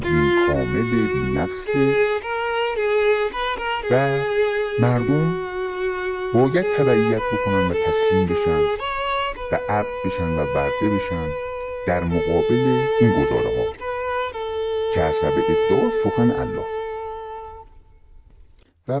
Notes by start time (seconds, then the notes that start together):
0.03 F4
0.55 F#4
1.66 G#4
2.22 A#4
2.75 G#4
3.32 B4
3.57 A#4
3.82 G#4
4.97 F#4
6.61 G#4
7.16 B4
7.72 A4
8.27 G#4
8.79 C#5
9.36 B4
12.09 A4
13.80 B4
14.32 A4